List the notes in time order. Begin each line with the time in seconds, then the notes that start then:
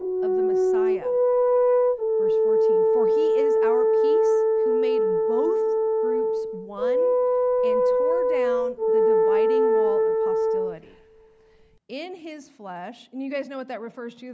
0.00 F#4
1.01 B4
1.98 A4
6.78 B4
8.78 A4